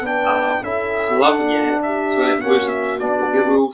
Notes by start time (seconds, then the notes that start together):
0.00 B3 D4 B4 G5
0.62 C#4 E4 A4 E5
1.21 D4 F#5
1.82 G4 E5
2.40 A#3 C#4 F#4 F#5
2.68 E5
2.99 B3 D4 D5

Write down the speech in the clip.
a hlavně, co je důležitý, objevují